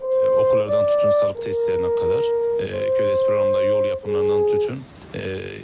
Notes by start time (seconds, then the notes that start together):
0.00 C5
0.66 D5
1.35 A#4
2.71 C5
4.03 G#4